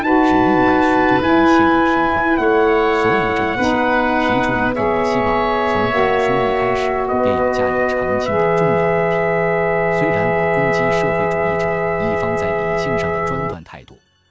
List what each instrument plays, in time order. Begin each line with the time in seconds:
0.00 tuba D#4, saxophone F#4, oboe B4, trumpet A5
1.20 saxophone E4, tuba E4, trumpet G#5
2.37 tuba A3, oboe C#5, trumpet F#5
3.57 tuba B3, saxophone D#4, oboe B4
4.74 saxophone G#4, oboe C#5, trumpet E5
5.90 tuba A#3, saxophone F#4
7.08 tuba B3, oboe B4, trumpet D#5
8.25 tuba E3, saxophone G#4, trumpet E5